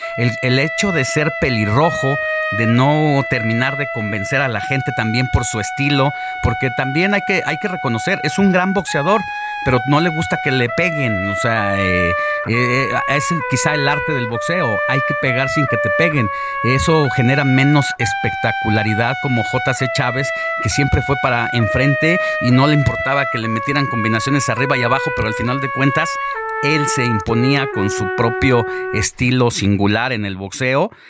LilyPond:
\new Staff \with { instrumentName = "trumpet" } { \time 4/4 \tempo 4 = 66 e''2 dis''4 e''4~ | e''4 fis''2.~ | fis''4.~ fis''16 gis''4 fis''4 e''16~ | e''8. d''4 cis''4 b'4 d''16~ |
d''8. e''8 d''8 cis''4 fis''4 g''16~ | g''8. fis''4 e''4 fis''4 dis''16~ | dis''8. e''4 cis''4~ cis''16 b'4 | cis''4 a'4 gis'8 fis'4. | }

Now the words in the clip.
el, el hecho de ser pelirrojo, de no terminar de convencer a la gente también por su estilo, porque también hay que, hay que reconocer, es un gran boxeador, pero no le gusta que le peguen, o sea, eh, eh, es quizá el arte del boxeo, hay que pegar sin que te peguen, eso genera menos espectacularidad como JC Chávez, que siempre fue para enfrente y no le importaba que le metieran combinaciones arriba y abajo, pero al final de cuentas él se imponía con su propio estilo singular en el boxeo.